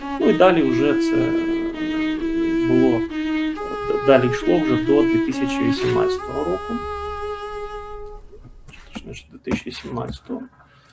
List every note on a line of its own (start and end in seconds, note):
0.00 0.21 C#4
0.21 0.41 D#4
0.41 1.73 E4
1.73 2.18 D#4
2.20 3.09 E4
3.09 3.54 D#4
3.55 4.41 G#4
4.41 4.84 D#4
4.84 5.28 E4
5.32 5.76 C#4
5.76 6.18 F#4
6.18 8.18 G#4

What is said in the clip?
Ну і далі вже це е, було далі йшло вже до 2018 року. Точніше, 2017.